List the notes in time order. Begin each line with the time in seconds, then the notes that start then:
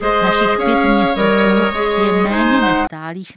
0.00 G#3 G#4 C5 D#5
0.57 C#4 C#5 F5
1.15 G3 A#4 D#5
1.72 G#3 G#4
2.28 D#4 C5 G#5
2.59 F#5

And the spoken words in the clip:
Našich pět měsíců je méně nestálých